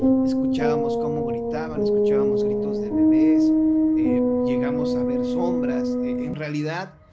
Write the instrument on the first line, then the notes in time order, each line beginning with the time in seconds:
tuba
0.00 C4
0.58 A#3
1.74 G#3
2.90 D#4
4.04 B3